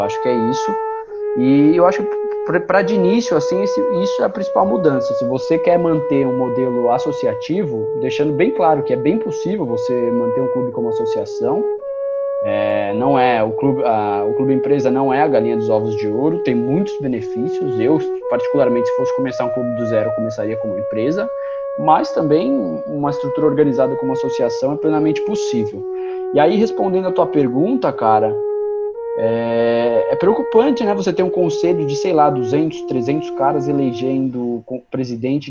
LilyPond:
\new Staff \with { instrumentName = "horn" } { \time 4/4 \tempo 4 = 56 a'4 gis'4. ais'8 b'4 | cis''4 b'2 a'4~ | a'4 b'4 a'8 gis'8 cis''4 | b'8 a'8 gis'2. |
fis'4 b'4 dis''4 cis''4~ | cis''4. b'8 ais'4 gis'4 | fis'2 gis'4 ais'4~ | ais'4 gis'4 fis'8 f'4. | }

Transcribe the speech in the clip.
acho que é isso. E eu acho que para de início, assim, esse, isso é a principal mudança. Se você quer manter um modelo associativo, deixando bem claro que é bem possível você manter um clube como associação, é, não é o clube, a, o clube empresa não é a galinha dos ovos de ouro, tem muitos benefícios. Eu, particularmente, se fosse começar um clube do zero, começaria como empresa, mas também uma estrutura organizada como associação é plenamente possível. E aí, respondendo a tua pergunta, cara, é, é, preocupante, né? Você ter um conselho de, sei lá, 200, 300 caras elegendo presidente